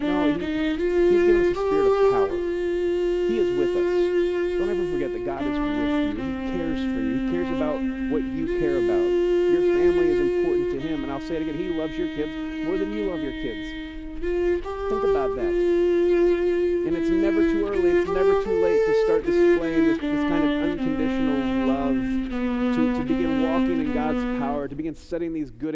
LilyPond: \new Staff \with { instrumentName = "viola" } { \time 4/4 \tempo 4 = 78 d'8 dis'8 f'4 g'4 f'4~ | f'2. d'4 | c'2. f'4~ | f'2 dis'2~ |
dis'2~ dis'8 f'8 g'4 | f'2 e'4 f'8 g'8 | a'4 f'8 e'8 d'4 c'4~ | c'4 b4 c'4 b4 | }